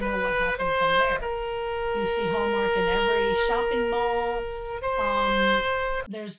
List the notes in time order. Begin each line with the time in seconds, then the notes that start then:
0.00 B4
0.58 C5
1.21 A#4
4.81 C5